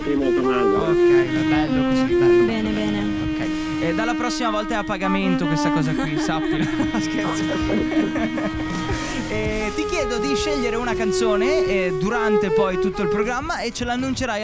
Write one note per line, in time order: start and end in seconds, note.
0.00 0.20 D#4
0.22 0.43 F4
0.43 0.84 G4
0.85 1.26 F4
1.26 1.66 D#4
1.66 2.08 C4
2.08 2.49 F4
2.50 5.00 D#4
5.01 5.21 D4
5.21 5.41 C4
5.41 5.83 D4
5.83 9.58 D#4
9.59 10.84 G#4
10.84 12.09 F#4
12.10 12.47 G#4
12.47 12.68 A4
12.71 12.92 F#4
12.93 13.35 G#4